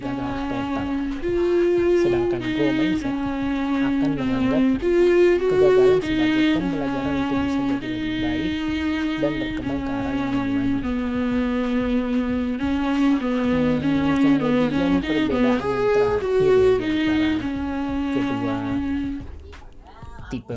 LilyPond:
\new Staff \with { instrumentName = "viola" } { \time 4/4 \tempo 4 = 100 cis'2 f'2 | dis'4 cis'2 c'4 | f'4 fis'4 dis'4 cis'4~ | cis'4 dis'2. |
cis'2 b2~ | b4 cis'4 b4 cis'4 | b8 cis'8 dis'8 b8 gis'4 fis'4 | dis'4 cis'2. | }